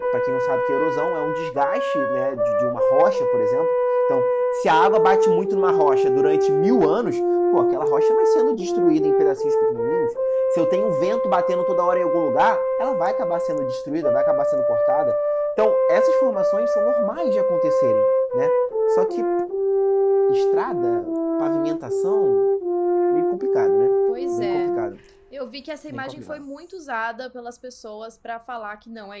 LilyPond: \new Staff \with { instrumentName = "horn" } { \time 4/4 \tempo 4 = 77 b'2 cis''4 d''8 c''8 | b'2 a'4 g'4~ | g'4 f'4 a'4 f'8 g'8 | a'8 ais'8 c''2.~ |
c''2 d''2 | c''4 d''4 c''4. b'8 | a'8 f'8 g'4. f'8 e'4 | g'4 f'4 g'4 f'4 | }